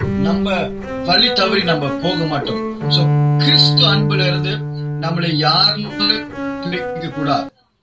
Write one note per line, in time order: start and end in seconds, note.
0.01 0.82 G3
0.83 1.21 C4
1.21 1.41 B3
1.41 1.61 A3
1.62 1.82 B3
1.83 2.01 C#4
2.01 2.42 D4
2.45 2.81 A3
2.81 5.85 D3
5.89 6.30 D4
6.31 6.71 C#4
6.71 7.11 B3
7.11 7.49 C#4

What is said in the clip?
நம்ம வழி தவறி நம்ம போக மாட்டோம். சோ கிறிஸ்து அன்புல இருந்து நம்மளை யாரும் பிரிக்க கூடாது